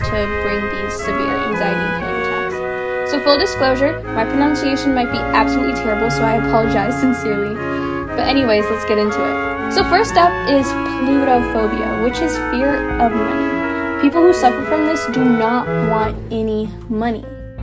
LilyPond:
<<
  \new Staff \with { instrumentName = "trumpet" } { \time 4/4 \tempo 4 = 119 dis''2 e''8 fis''8 gis''4 | fis''4 dis''2. | fis''2 f''2~ | f''2. dis''8 cis''8 |
dis''2 f''4 fis''4 | a''4 gis''2 fis''4~ | fis''4 gis''8 fis''8 e''2 | dis''4 e''4 fis''4 e''4 | }
  \new Staff \with { instrumentName = "trumpet" } { \time 4/4 c''2 cis''4 b'4 | cis''4 b'2. | gis'1~ | gis'1~ |
gis'4 c''4 cis''2~ | cis''2 gis'4 cis''4 | b'8 a'8 gis'2 ais'4 | b'1 | }
  \new Staff \with { instrumentName = "clarinet" } { \time 4/4 gis'1 | fis'1 | dis'2 cis'2~ | cis'2. f'4 |
dis'4 gis'2 cis'4 | fis'4 e'2. | dis'2 e'2 | fis'4 gis'4 a'4 gis'4 | }
  \new Staff \with { instrumentName = "double bass" } { \time 4/4 gis2 cis'4 f4 | ais4 b2. | c'2 cis'2 | cis2. cis'4 |
c'4 gis4 cis'4 a8 gis8 | fis4 cis'4 b4 a4 | b4 c'4 cis'2 | b8 a8 gis4 dis4 e4 | }
>>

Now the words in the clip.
to bring these severe anxiety and panic attacks. So, full disclosure, my pronunciation might be absolutely terrible, so I apologize sincerely. But, anyways, let's get into it. So, first up is plutophobia, which is fear of money. People who suffer from this do not want any money.